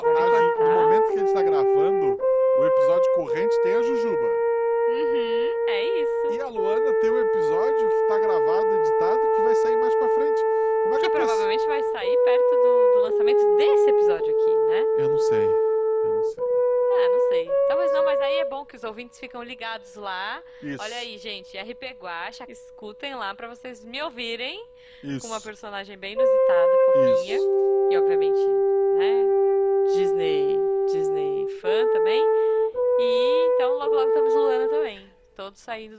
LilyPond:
\new Staff \with { instrumentName = "horn" } { \time 4/4 \tempo 4 = 55 ais'8 a'8 g'4 c''4 ais'4~ | ais'2 a'2~ | a'2. b'4 | gis'4 a'2 b'4 |
cis''4 b'2.~ | b'1 | c''4 g'2.~ | g'4 a'4 b'4 a'4 | }